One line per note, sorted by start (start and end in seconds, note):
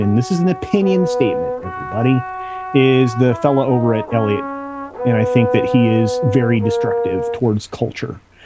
0.00 0.80 F#4
0.80 1.62 B3
1.62 3.27 F#4
3.29 3.67 E4
3.67 4.08 D#4
4.10 4.92 C#4
4.97 6.59 B3
6.59 7.41 A#3